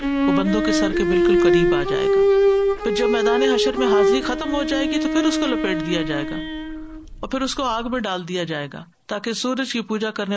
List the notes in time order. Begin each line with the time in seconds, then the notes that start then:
0.00 C#4
0.44 D#4
0.92 F4
1.84 G4
2.79 G#4
3.75 G4
4.20 D#4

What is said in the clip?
وہ بندوں کے سر کے بالکل قریب آ جائے گا۔ پھر جب میدان حشر میں حاضری ختم ہو جائے گی تو پھر اس کو لپیٹ دیا جائے گا۔ اور پھر اس کو آگ میں ڈال دیا جائے گا تاکہ سورج کی پوجا کرنے